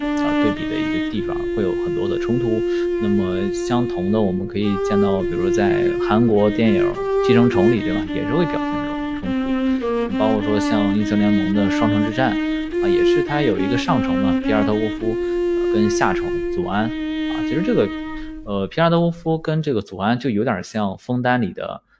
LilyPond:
\new Staff \with { instrumentName = "viola" } { \time 4/4 \tempo 4 = 104 d'4 dis'4 f'2~ | f'1 | g'4 f'2 dis'8 f'8 | g'4 f'8 dis'8 d'2 |
c'4 ais8 c'8 d'4 dis'4 | d'4 dis'4 f'4 dis'8 cis'8 | c'4 cis'8 dis'8 f'2~ | f'4 dis'2. | }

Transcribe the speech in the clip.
啊，对比的一个地方会有很多的冲突。那么相同的，我们可以见到，比如在韩国电影《寄生虫》里，对吧，也是会表现这种冲突。包括说像英雄联盟的双城之战啊，也是它有一个上城嘛，皮尔特沃夫啊，跟下城祖安啊。其实这个呃，皮尔特沃夫跟这个祖安就有点像枫丹里的